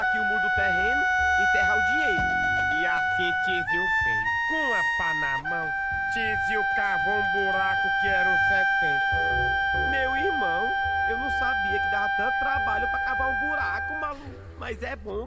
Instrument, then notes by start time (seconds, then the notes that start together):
clarinet
0.00 F#5
3.66 A5
4.23 A#5
5.43 G5